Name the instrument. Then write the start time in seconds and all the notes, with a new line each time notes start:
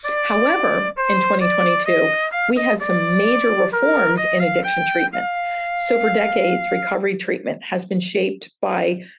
trumpet
0.03 D5
0.96 C5
1.40 D5
1.84 D#5
2.31 F5
2.56 D#5
2.79 D5
3.71 A#4
4.16 D#5
4.39 F5
4.63 G5
5.12 F5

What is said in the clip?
However, in 2022, we had some major reforms in addiction treatment. So, for decades, recovery treatment has been shaped by